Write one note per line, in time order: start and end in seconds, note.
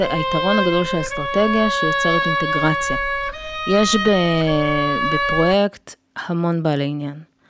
0.00 1.10 C5
1.10 3.32 C#5
3.32 4.43 D#5
4.46 5.55 C#5